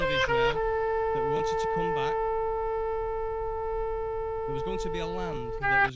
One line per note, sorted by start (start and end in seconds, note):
0.00 0.27 C5
0.27 0.53 A#4
0.53 5.61 A4
5.61 5.88 G4